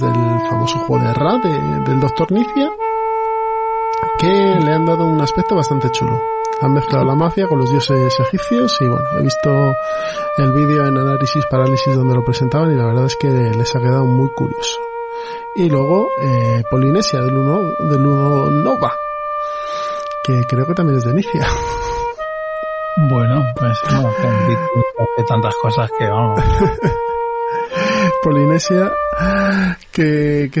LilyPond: \new Staff \with { instrumentName = "saxophone" } { \time 4/4 \tempo 4 = 65 e'4 a'4. gis'8 a'4~ | a'1 | ais'8 c''8 d''4 dis''4 d''4~ | d''8 c''8 ais'2.~ |
ais'4 c''4 d''2~ | d''2. ais'4 | dis''4. d''8 c''4 ais'4 | a'4 ais'4 c''4 d''4 | }